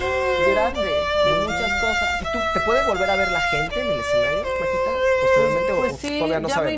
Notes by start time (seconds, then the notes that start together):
0.00 C5
0.74 D5
1.47 F5
2.24 E5
2.94 F5
3.70 D5
4.43 C5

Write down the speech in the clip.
grande de Muy muchas bien. cosas. ¿Y tú te puede volver a ver la gente en el escenario, Maquita, posteriormente? o- Pues, o pues sí, todavía no ya sabemos?